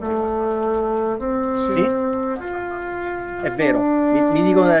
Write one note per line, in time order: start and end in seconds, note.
0.00 1.18 A3
1.18 2.38 C4
2.39 3.58 F4
3.58 4.76 D4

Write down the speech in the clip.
prima. Sì? È vero, mi, mi dicono dalla